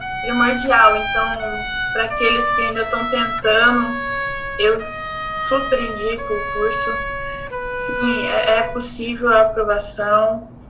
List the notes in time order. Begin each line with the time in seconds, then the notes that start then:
0.00 F#5
0.68 G5
1.39 F#5
2.09 D5
2.73 E5
3.42 C#5
4.79 D#5
6.16 C#5
7.50 B4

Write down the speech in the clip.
primordial. Então, para aqueles que ainda estão tentando, eu super indico o curso. Sim, é, é possível a aprovação,